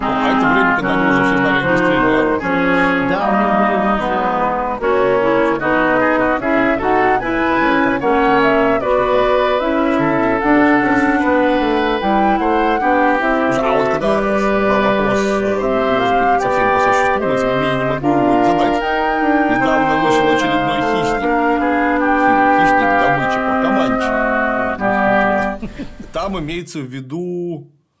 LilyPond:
<<
  \new Staff \with { instrumentName = "flute" } { \time 4/4 \tempo 4 = 75 gis'4 ais'4 c''4 cis''4 | dis''4 b'4 cis''4 dis''4 | e''8 fis''8 gis''4 fis''8 e''8 d''4 | e''4 fis''2 g''8 fis''8~ |
fis''8 e''4 d''2 e''8 | f''8 g''4 dis''4 f''4 g''8~ | g''4. f''2 g''8~ | g''8 f''8 dis''2 d''4 | }
  \new Staff \with { instrumentName = "oboe" } { \time 4/4 dis'8 f'8 fis'2 gis'4 | dis'2 cis'4 fis'8 gis'16 fis'16 | gis'8 a'8 b'4 cis''4 b'4~ | b'8 a'4. b'4. c''8 |
g'4 a'8 b'2 c''8~ | c''8 d''4 c''4 ais'4.~ | ais'8 c''2 ais'8 gis'8 g'8~ | g'2 fis'4 g'4 | }
  \new Staff \with { instrumentName = "clarinet" } { \time 4/4 c'4 cis'4 dis'4 cis'4 | ais4 b4 fis'8 e'8 dis'4 | e'8 fis'8 e'4 cis'4 fis'4 | e'4 d'2 e'4 |
d'8 e'8 fis'8 g'2~ g'8~ | g'2~ g'8 f'4 dis'8~ | dis'2~ dis'8 d'4.~ | d'4 c'4 a4 b4 | }
  \new Staff \with { instrumentName = "bassoon" } { \time 4/4 gis4 fis4 f8 dis8 f4 | g4 gis4 ais4 b4 | cis'8 dis'8 e'8 cis'8 ais4 b4 | cis'4 d'8 cis'8 b8 a8 g8 a8 |
b8 c'4 g2 c'8~ | c'8 b4 c'4 d'4 dis'8 | d'8 c'8 ais8 gis8 a8 ais8 b4~ | b4 c'2 g4 | }
>>